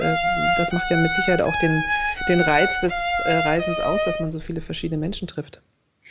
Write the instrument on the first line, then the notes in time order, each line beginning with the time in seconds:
violin
0.00 F5
0.70 F#5
1.44 G#5
2.16 F#5
2.89 F5
3.58 D#5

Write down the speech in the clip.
äh, das macht ja mit Sicherheit auch den, den Reiz des äh, Reisens aus, dass man so viele verschiedene Menschen trifft.